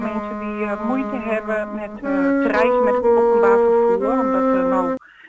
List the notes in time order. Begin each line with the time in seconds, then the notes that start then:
0.00 G#3
2.01 C#4
2.52 B3
3.01 A#3
3.99 C4